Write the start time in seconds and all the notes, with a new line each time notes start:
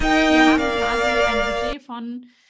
0.00 D#4 A#4 D#5 G5
0.56 A#3 D5 F5